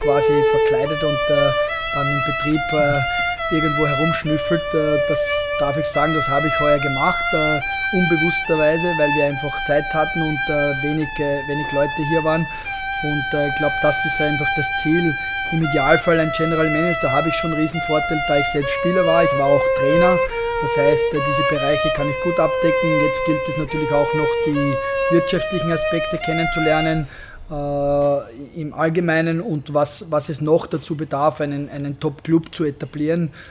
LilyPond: \new Staff \with { instrumentName = "violin" } { \time 4/4 \tempo 4 = 71 a'4 d''4 e''4 f''4 | e''4 d''2 e''4 | f''4 g''4 a''4 g''4~ | g''4 a''2 g''4~ |
g''2~ g''8 f''8 e''4~ | e''4 f''4 cis''4 c''4 | ais'4 cis''8 dis''8 c''2 | ais'4 cis''4 dis''4 f''4 | }